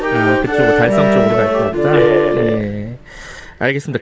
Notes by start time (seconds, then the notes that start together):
0.00 D#4 G4 A#4 G5
0.25 C5
0.45 D4 A4 D5 F#5
0.87 G3 A#4 E5
1.29 A3 A4 C#5
1.53 G4
1.72 D3 F4 A4 D5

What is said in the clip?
아, 그쪽 달성 쪽으로 갈 것 같다. 네, 네. 예. 알겠습니다.